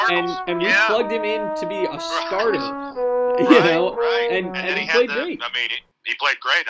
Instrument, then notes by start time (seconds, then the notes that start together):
trombone
0.00 F#4
0.47 E4
1.00 D#4
1.95 E4
2.47 C#4
2.93 B3
3.93 A#3
4.39 F#3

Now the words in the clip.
and and we Yeah. plugged him in to be a starter. You right, know, right, and- and then he had played the, great. I mean, it, he played great.